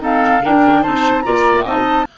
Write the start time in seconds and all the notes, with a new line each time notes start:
0.00 C4 D#4 A4 F5
0.42 D4 A#4 G5
0.82 C4 D#4 C5 A5
1.22 A#3 F4 D5 A#5
1.64 C4 D#4 D#5 A5